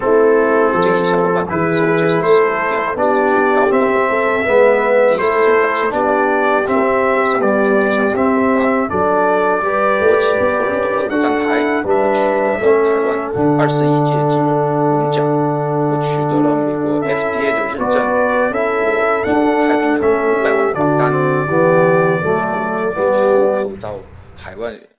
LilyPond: <<
  \new Staff \with { instrumentName = "trumpet" } { \time 4/4 \tempo 4 = 81 a'2 b'4 c''4 | d''4 e''2 c''4 | d''4 e''4 d''4 e''4 | d''2. fis''4 |
e''2 fis''2~ | fis''2. e''4 | d''4 e''4 fis''4 e''4 | d''1 | }
  \new Staff \with { instrumentName = "horn" } { \time 4/4 e'4 a'4 gis'4 a'4 | g'4. a'8 b'4 a'4 | g'1 | a'4 b'2 a'4 |
b'4 a'2.~ | a'1 | b'4 a'2~ a'8 g'8 | fis'4 g'4 a'4 g'4 | }
  \new Staff \with { instrumentName = "trombone" } { \time 4/4 c'2 e'2 | d'4 c'4 b4 e'4 | d'4 c'4 g4 c'4 | d'4 g'2 fis'8 e'8 |
d'4 cis'4 d'2~ | d'2. e'4 | fis'4 e'4 d'4 cis'4 | d'8 c'8 b4 a4 b4 | }
  \new Staff \with { instrumentName = "tuba" } { \time 4/4 a4 f4 e4 a4 | b4 c'4 gis4 a4 | b4 c'4 b4 c'4 | fis4 g8 a8 b8 cis'8 d'4 |
g4 a4 d2~ | d2 d'4 cis'4 | b4 cis'4 d'4 a4 | d4 e4 fis4 g4 | }
>>